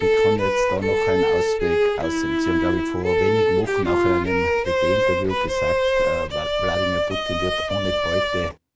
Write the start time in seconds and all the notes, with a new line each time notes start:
0.00 A4
0.37 B4
0.81 A4
1.59 G#4
2.02 E4
3.03 A4
3.66 G4
3.85 F4
4.25 A#4
4.64 C5
5.29 B4
5.47 C5
6.30 D5
7.10 D#5
7.70 D5